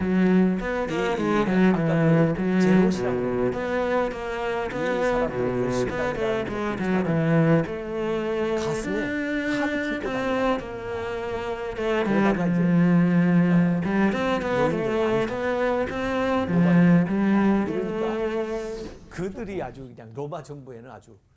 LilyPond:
\new Staff \with { instrumentName = "cello" } { \time 4/4 \tempo 4 = 102 fis4 b8 ais8 gis8 fis8 e4 | fis4 b,4 b4 ais4 | b4 b,4 b8 a8 gis8 fis8 | e4 a2 d'4~ |
d'4 c'4 ais2 | a8 g8 f2~ f8 g8 | c'8 b8 a4 b4 c'4 | f4 g4 a2 | }